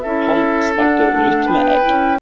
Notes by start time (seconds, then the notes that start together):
0.00 C#4 E4 A4 E5
0.75 D4 F#5
1.12 A3
1.45 B3 B4 G5
1.81 E4
1.87 C#4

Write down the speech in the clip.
Han spilte rytmeegg.